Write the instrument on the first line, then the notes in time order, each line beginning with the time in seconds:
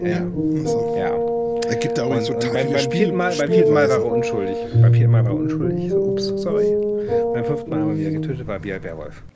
tuba
0.00 F3
0.34 D#3
0.65 A#3
3.48 A3
4.08 A#3
4.73 A#2
5.29 D#3
5.61 F3
5.89 G3
6.47 G#3
7.08 A#3
7.67 D#3